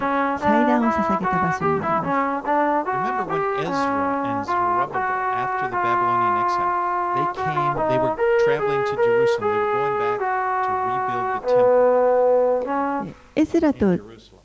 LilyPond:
\new Staff \with { instrumentName = "trombone" } { \time 4/4 \tempo 4 = 147 cis'4 d'4 e'4 fis'4 | g'8 e'8 cis'4 d'4 fis'4 | g'4 cis'2 f'4 | fis'2 f'2~ |
f'2 fis'8 f'8 dis'4 | ais'4 gis'4 ais'4 gis'4~ | gis'4 fis'2. | b2. cis'4 | }